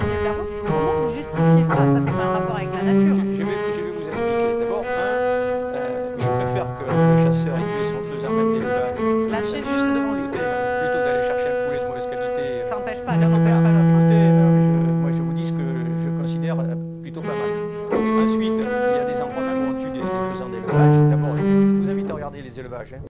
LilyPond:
\new Staff \with { instrumentName = "double bass" } { \time 4/4 \tempo 4 = 87 gis4 dis4 e8 cis8 fis4 | g4 gis4 ais4 b4~ | b4 b,4 e4 gis4 | a8 b8 a8 gis8 cis'4 b4~ |
b2. e4~ | e1~ | e4 gis4 a4 b4 | c'4 fis4 d4 g4 | }